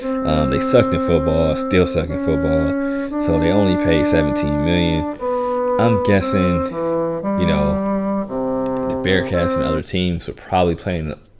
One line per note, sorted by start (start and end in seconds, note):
0.00 2.07 C4
2.07 3.09 C#4
3.09 5.16 D4
5.18 6.19 B3
6.19 6.70 C4
6.70 7.22 E3
7.22 8.25 G3
8.27 9.31 C3
9.32 9.80 C4